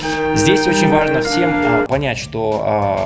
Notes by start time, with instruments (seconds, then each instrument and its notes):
0.00 cello D#3, clarinet D#4, horn A#4, trumpet G5
0.65 cello G3
0.97 cello D#3
1.23 cello A#3, clarinet D4, trumpet F5
1.59 horn G#4